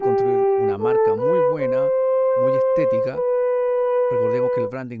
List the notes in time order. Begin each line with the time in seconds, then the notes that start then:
0.00 G4
0.79 A4
1.17 B4
1.58 C5
3.13 B4